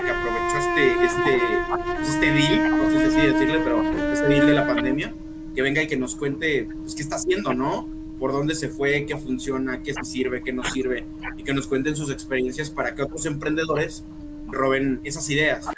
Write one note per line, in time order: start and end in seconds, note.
0.00 1.95 F4
1.95 3.92 D#4
3.97 4.92 D4
4.92 15.73 D#4